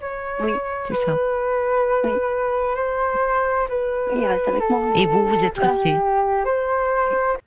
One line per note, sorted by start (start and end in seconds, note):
0.00 0.91 C#5
0.91 2.75 B4
2.75 3.67 C5
3.68 4.59 B4
4.59 5.51 A4
5.56 6.44 G4
6.44 7.37 C5